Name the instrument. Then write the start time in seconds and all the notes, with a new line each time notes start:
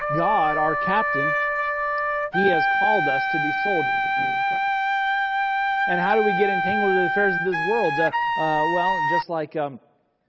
trumpet
0.00 D5
2.32 G5
7.51 G#5
8.12 A#5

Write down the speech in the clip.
God, our captain, He has called us to be soldiers of Jesus Christ. And how do we get entangled in the affairs of this world? Uh, uh, well, just like, um,